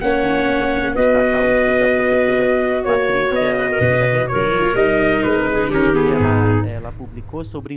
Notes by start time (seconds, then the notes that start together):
0.00 A#3 C#4 C#5 F#5
0.93 B3 F#4 B4 D#5
2.84 A#3 C#5
3.30 B3 D#5
3.56 B4
3.71 A#4
3.79 B2 B4
4.27 F#3 A#4 C#5
4.50 F4
4.74 G3 D#4 D#5
5.23 G#3 B4
5.52 G#4
5.68 D#3 C#4 G4 A#4
5.93 B3 G#4
6.18 G#2 D#4